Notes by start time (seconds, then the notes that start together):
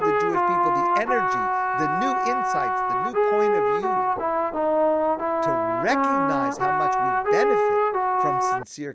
0.00 G#4
0.34 F4
1.07 F#4
3.13 G#4
3.82 F#4
4.19 E4
4.53 D#4
5.18 E4
5.87 C#4
6.60 F#4
7.25 G#4
7.93 F#4